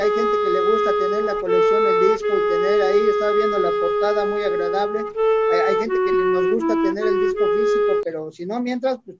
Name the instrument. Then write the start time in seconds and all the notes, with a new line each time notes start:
clarinet
0.00 G#4
1.45 A4
2.19 G#4
5.14 A4
5.86 F#4
6.57 E4
6.98 F#4
7.33 G#4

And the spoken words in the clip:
hay gente que le gusta tener la colección, el disco y tener ahí, yo estaba viendo la portada muy agradable, hay, hay gente que nos gusta tener el disco físico, pero si no, mientras, pues